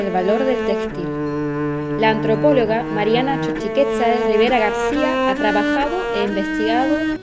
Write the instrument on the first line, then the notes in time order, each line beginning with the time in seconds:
cello
0.00 A3
0.90 D3
2.65 D#3
3.58 A3
4.49 A#3
4.94 C4
5.36 D4
5.82 A#3
6.28 D#4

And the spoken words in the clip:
el valor del textil. La antropóloga Mariana Chochiquetza Rivera García ha trabajado e investigado